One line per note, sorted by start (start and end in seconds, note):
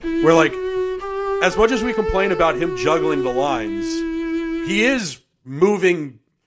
0.03 0.49 E4
0.49 0.98 F#4
1.00 1.49 G4
1.51 2.47 A4
2.47 3.46 F#4
3.47 4.95 E4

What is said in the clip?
Where like, as much as we complain about him juggling the lines, he is moving